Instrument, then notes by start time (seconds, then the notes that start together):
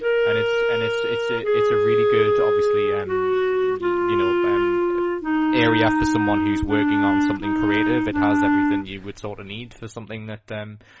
clarinet
0.00 A#4
1.43 G#4
3.05 F#4
3.80 F4
5.21 D#4
6.65 D4
7.40 D#4
8.11 D4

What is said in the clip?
and it's and it's it's a it's a really good, obviously, um, you know, um, area for someone who's working on something creative. It has everything you would sort of need for something that um,